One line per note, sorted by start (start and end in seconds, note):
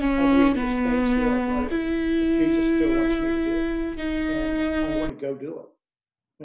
0.00 0.55 C#4
0.55 1.68 B3
1.70 3.97 E4
3.97 5.09 D#4